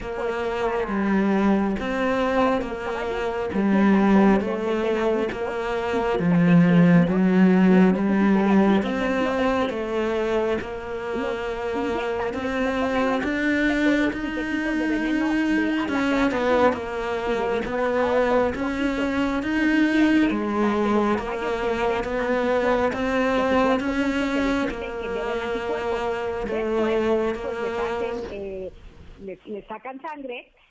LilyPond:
\new Staff \with { instrumentName = "cello" } { \time 4/4 \tempo 4 = 68 ais4 g4 c'4 ais4 | g4 a4 ais4 f4 | fis4 g4 c'4 a4 | ais2 c'4 d'4 |
dis'2 cis'8 b8 ais4 | b4 cis'4 dis'4 gis4 | ais4 b4 c'4 cis'4 | ais2 a4 ais4 | }